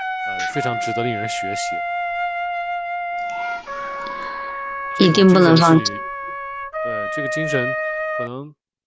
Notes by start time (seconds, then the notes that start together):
0.00 F#5
0.53 F5
3.66 C#5
6.72 D#5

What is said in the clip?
呃，非常值得令人学习。这种一定不能放弃。对这个精神，可能，